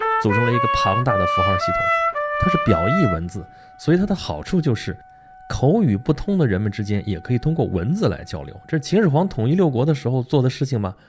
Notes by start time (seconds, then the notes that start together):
0.00 A4
0.28 B4
0.51 C#5
1.07 D5
1.60 E5
2.14 D5
2.67 E5
3.20 F#5